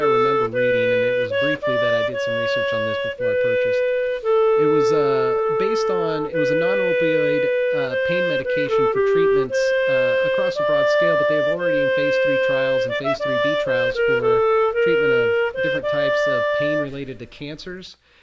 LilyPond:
\new Staff \with { instrumentName = "clarinet" } { \time 4/4 \tempo 4 = 114 a'4 b'4. cis''8 d''4 | cis''2 b'2 | a'1 | b'2. c''4 |
b'8 a'8 g'4 c''2 | d''2 c''2~ | c''8 d''16 e''16 d''4 c''8 ais'8 a'4 | ais'4. c''8 d''2 | }